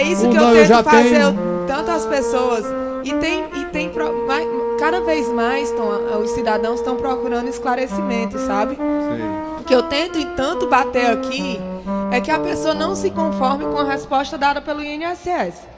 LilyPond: \new Staff \with { instrumentName = "bassoon" } { \time 4/4 \tempo 4 = 137 g4 a4 ais4 f4 | a4 ais4 c'4 d'8 dis'8 | f'8 f8 ais2.~ | ais1~ |
ais2 g4 c'4 | d'4 dis'4 e'4 f'4 | b4 c'4 fis4 g4 | d4 g,4 g4 d4 | }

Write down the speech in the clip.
É isso O que eu eu tento já fazer tenho. eu- tanto as pessoas. E tem, e tem pro- cada vez mais Tom, a- os cidadãos estão procurando esclarecimento, sabe? Sei. que eu tento e tanto bater aqui é que a pessoa não se conforme com a resposta dada pelo INSS.